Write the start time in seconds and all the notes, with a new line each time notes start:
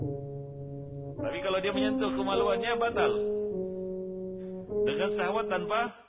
0.00 C#3
1.18 C#4
1.72 C4
2.32 A#3
2.93 G#3
3.50 F#3
4.68 G#3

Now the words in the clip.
Tapi kalau dia menyentuh kemaluannya batal. Dengan syahwat tanpa